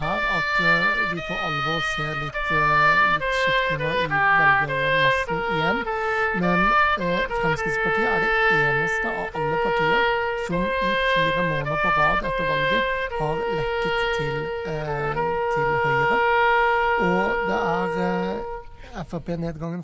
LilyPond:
\new Staff \with { instrumentName = "oboe" } { \time 4/4 \tempo 4 = 103 d''2 dis''2 | d''4. c''4 b'8 g'4 | c''4 ais'4 a'4 d''4 | c''8 ais'8 a'2. |
ais'2 c''2 | d''4 c''4. ais'4.~ | ais'4. a'8 ais'2~ | ais'1 | }